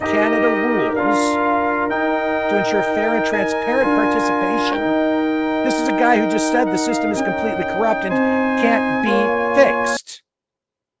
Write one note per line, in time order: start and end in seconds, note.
0.00 0.94 D#4
0.00 0.97 G4
0.00 8.08 A#4
0.00 0.94 D#5
0.94 1.89 D4
0.94 1.90 F4
0.94 1.89 F5
1.89 3.79 D#4
1.89 3.80 D#4
1.89 3.32 G5
3.32 4.73 G#5
3.82 4.74 D4
3.82 4.77 F4
4.73 7.12 D#4
4.73 9.05 D#4
4.73 6.63 G5
6.65 6.89 F#5
6.89 7.13 F5
7.15 8.10 C#4
7.15 8.09 G5
8.08 9.05 C4
8.08 9.03 C5
8.08 9.97 G#5
9.05 9.97 A#3
9.05 9.97 F4
9.05 9.97 C#5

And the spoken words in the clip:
Canada rules to ensure fair and transparent participation. This is a guy who just said the system is completely corrupt and can't be fixed.